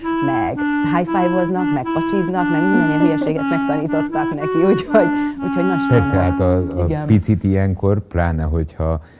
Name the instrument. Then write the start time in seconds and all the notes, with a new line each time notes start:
clarinet
0.00 E4
0.53 D4
1.03 E4
1.53 D4
1.82 E4
2.34 D4
3.32 C#4
3.84 D4
4.09 E4
4.37 F#4
4.84 D4
5.34 C#4